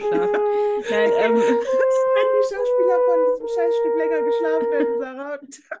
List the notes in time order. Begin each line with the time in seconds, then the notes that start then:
0.00 G#4
0.85 A#4
1.66 C5
2.55 B4
3.40 A#4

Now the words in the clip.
schlafen. Nein, ähm, Wenn die Schauspieler von diesem Scheißstück länger geschlafen hätten, Sarah.